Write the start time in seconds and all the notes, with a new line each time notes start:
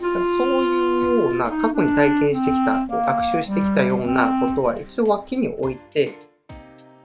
0.00 F4
1.46 D#4
1.72 D4
2.30 C4
2.87 A#3
3.44 G3
4.03 C4